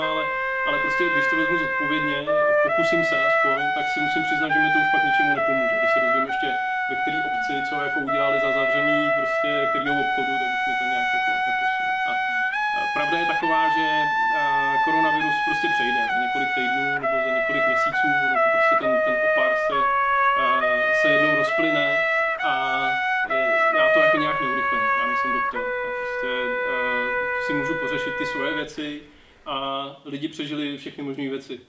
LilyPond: \new Staff \with { instrumentName = "trumpet" } { \time 4/4 \tempo 4 = 67 c''2~ c''8 d''8 e''4 | fis''4 g''4 e''4 fis''4~ | fis''4 e''2 fis''4~ | fis''2 gis''4 a''4~ |
a''4 gis''4 fis''4 e''4 | fis''8 e''8 dis''4 cis''4 dis''4 | e''4 fis''4 e''8 dis''8 cis''4~ | cis''8 b'2.~ b'8 | }